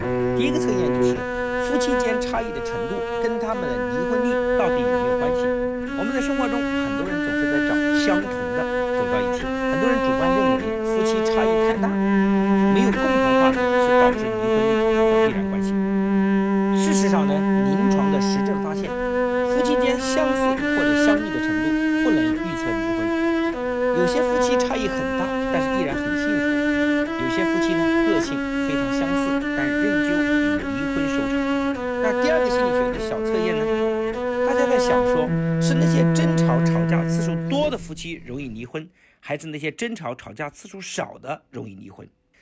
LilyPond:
\new Staff \with { instrumentName = "cello" } { \time 4/4 \tempo 4 = 51 b,4 b4 ais4 b4~ | b4 cis'4 d'4 b4 | c'4 a4 g4 c'8 b8 | a4 g2. |
b4 c'8 d'8 dis'4 e'4 | b4 c'4 d'4 e'4 | cis'4 d'4 cis'4 b4 | a4 b4 e2 | }